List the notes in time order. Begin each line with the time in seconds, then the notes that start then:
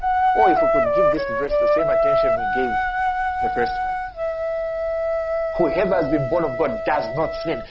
0.00 F#5
0.56 E5
0.84 D5
1.15 C#5
1.49 D5
1.78 E5
2.36 F#5
4.12 E5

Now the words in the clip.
Or if we could give this verse the same attention we gave the first one. Whoever has been born of God does not sin.